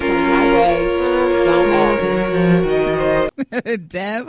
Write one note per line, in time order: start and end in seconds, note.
0.00 0.98 A#3
0.00 0.64 C#4
0.00 0.66 F4
0.00 0.66 A#4
0.65 1.97 F4
0.65 2.96 A#4
0.65 2.65 C#5
0.98 1.31 B3
1.31 1.64 A#3
1.64 1.97 G#3
1.98 2.32 F#3
1.98 3.29 F#4
2.32 2.63 F3
2.63 3.29 D#3
2.63 3.29 D#5
2.96 3.29 C5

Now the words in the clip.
coming my way. Don't at me. Dev,